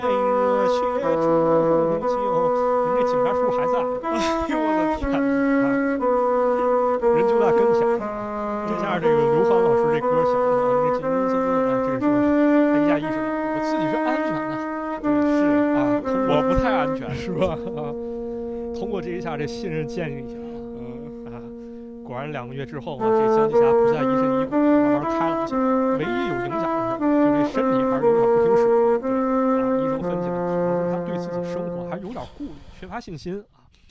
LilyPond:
\new Staff \with { instrumentName = "bassoon" } { \time 4/4 \tempo 4 = 60 b4 e4 b2 | e'8 dis'8 cis'4 b4 ais4 | gis4 ais4 b4 c'4 | d'4 dis'2 d'4 |
c'4 ais2.~ | ais2. a8 ais8 | c'8 d'8 e'8 c'8 f'8 e'8 d'8 c'8 | ais4 c'4 f2 | }